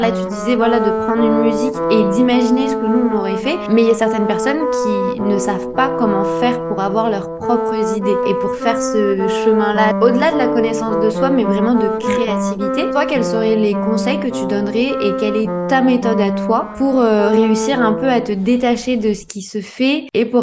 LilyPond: \new Staff \with { instrumentName = "bassoon" } { \time 4/4 \tempo 4 = 105 fis8 gis8 a4 d4 e4 | a2 gis4 a4 | b4 b,4 e2~ | e4 a4 b4 c'4 |
a4 g4 d4 e8 f8 | g8 a8 b8 g8 c'4 f4 | g4 c4 c'4 f4 | g4 gis4 a4 e4 | }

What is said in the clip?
Là, tu disais voilà de prendre une musique et d'imaginer ce que nous on aurait fait, mais il y a certaines personnes qui ne savent pas comment faire pour avoir leurs propres idées et pour faire ce chemin-là au-delà de la connaissance de soi, mais vraiment de mm. créativité. Toi, quels seraient les conseils que tu donnerais et quelle est ta méthode à toi pour euh, réussir un peu à te détacher de ce qui se fait et pour